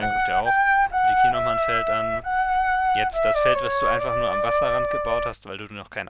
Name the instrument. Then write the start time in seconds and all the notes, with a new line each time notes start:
flute
0.00 F#5
0.44 G5
0.91 F#5
1.32 E5
2.23 F#5
3.12 E5
3.34 D5
3.54 C#5
3.98 D5